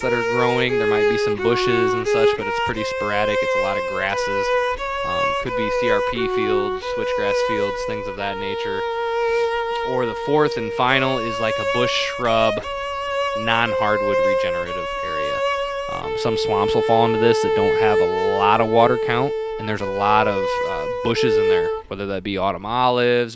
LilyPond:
\new Staff \with { instrumentName = "violin" } { \time 4/4 \tempo 4 = 88 ais'4 gis'4 fis'4 gis'8 ais'8 | c''2 b'4 cis''4 | b'4 fis'4 b'2 | ais'1 |
cis''2 dis''8 cis''4. | c''4. cis''2 a'8~ | a'1~ | a'4 b'2 a'4 | }